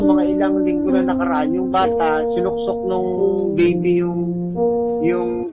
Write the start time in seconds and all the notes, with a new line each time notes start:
0.00 D4
0.87 C4
1.81 A#3
3.17 G3
3.64 F3
4.55 A#3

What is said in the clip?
mga ilang linggo na nakaraan yung bata sinuksok nung baby yung yung